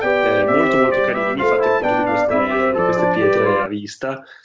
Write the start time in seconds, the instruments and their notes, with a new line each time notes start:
0.00 tuba B3, trombone G4, horn D5, trumpet G5
0.47 tuba C4, trumpet E5
0.67 horn C5
0.91 tuba G3, trumpet D5
1.13 horn B4, trumpet E5
1.38 tuba A3, trombone F4, horn C5, trumpet F5
1.59 trombone E4, trumpet A5
1.81 tuba B3, trombone D4, horn D5, trumpet G5
2.06 trumpet F5
2.29 tuba C4, trombone E4, trumpet E5
2.50 trombone G4, horn C5
2.74 tuba F3, trombone A4, trumpet D5
2.97 trombone D4
3.18 tuba G3, trombone G4, horn B4
3.44 trombone F4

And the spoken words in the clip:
eh, molto molto carini, fatti appunto di queste, di queste pietre a vista.